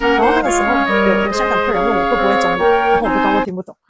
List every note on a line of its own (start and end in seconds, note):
0.00 0.42 A#3
0.00 0.21 C#4
0.00 0.20 A#4
0.00 0.42 F#5
0.21 0.44 D#4
0.21 0.43 C5
0.42 0.85 G#3
0.42 0.65 F4
0.42 1.30 C#5
0.42 0.85 F5
0.65 0.86 C#4
0.85 1.29 G3
0.85 1.30 A#4
0.85 1.71 D#5
1.29 1.72 G#3
1.29 2.59 G#4
1.29 1.73 C5
1.72 2.16 C#3
1.72 3.03 C#5
1.72 2.58 F5
2.16 2.58 C4
2.58 3.01 A#3
2.58 2.99 A#4
2.58 3.01 G5
2.99 3.45 C4
2.99 3.43 D#4
2.99 3.45 C5
2.99 3.45 G#5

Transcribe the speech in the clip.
然后那个时候有有香港客人问我会不会中文，然后我都装作听不懂。